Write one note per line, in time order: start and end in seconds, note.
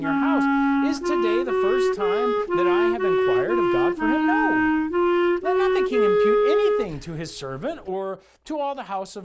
0.00 0.98 C#4
1.00 1.45 F4
1.45 1.94 F#4
1.96 2.45 G#4
2.47 2.96 F4
2.96 3.45 F#4
3.46 3.95 F4
3.95 4.90 D#4
4.90 5.39 F4
5.41 5.89 F#4
5.89 6.88 G#4